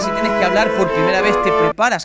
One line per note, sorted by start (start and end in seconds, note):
0.00 0.57 G#3
0.00 1.15 E4
0.00 0.87 B4
0.00 0.59 E5
0.59 0.87 A3
0.59 1.17 C5
0.87 1.14 C4
0.87 1.15 A4
1.14 1.43 B3
1.14 1.44 G#4
1.14 1.72 D5
1.20 1.72 F4
1.44 1.72 A3
1.44 1.72 A4